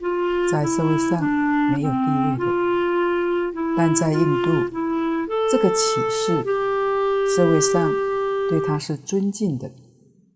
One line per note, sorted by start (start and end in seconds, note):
0.00 0.59 F4
0.59 1.18 E4
1.18 1.77 D4
1.80 2.37 C4
2.37 3.53 F4
3.53 4.10 E4
4.10 4.69 F4
4.71 5.27 E4
5.27 6.44 A4
6.44 8.79 G4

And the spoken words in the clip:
在社会上没有地位的。但在印度，这个乞士，社会上对他是尊敬的。